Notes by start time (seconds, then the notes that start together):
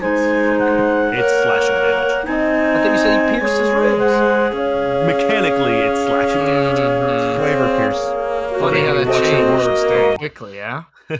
0.00 G#3 D#4 C5 G#5
0.58 F#5
1.14 A#3 A#4 C#5
2.23 C4 D#4 D#5 G#5
3.40 G#3 G#4 C#5
3.97 C5 F#5
4.52 C#4 C#5 F5
7.37 C4
7.91 A#3
8.50 F#4
9.04 C4 A4 D#5
9.61 A#3 A#4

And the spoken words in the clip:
You fucker. It's slashing damage. I thought you said he pierced his ribs. Mechanically, it's slashing damage. Mhm. Flavor Pierce. Funny how that watch your changed so quickly, yeah.